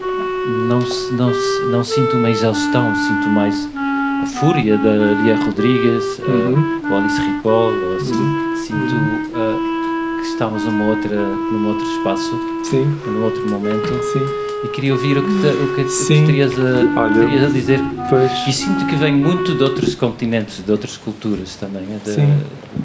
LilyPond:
\new Staff \with { instrumentName = "clarinet" } { \time 4/4 \tempo 4 = 97 fis'2 g'4 a'4 | d'2 cis'4 b8 cis'8 | d'4 g'4 fis'8 e'8 d'4 | fis'4 e'4 dis'4 e'4~ |
e'4 dis'4 e'2~ | e'4 fis'4 gis'2 | fis'2. d'4~ | d'8 cis'8 b4 cis'4 fis'4 | }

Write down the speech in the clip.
não, não, não sinto uma exaustão, sinto mais a fúria da Lia Rodrigues, uh, Uhum. o Alice Ripoll, ou assim, Uhum. sinto uh, que estamos numa outra, num outro espaço, Sim. num outro momento, Sim. e queria ouvir o que, te, o que, Sim. terias, a, Olha, terias a dizer. Pois. E sinto que vem muito de outros continentes, de outras culturas também, de, Sim.